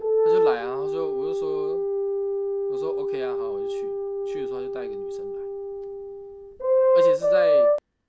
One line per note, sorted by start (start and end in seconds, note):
0.00 0.58 A4
0.58 6.58 G4
6.59 7.19 C5
7.21 7.78 D5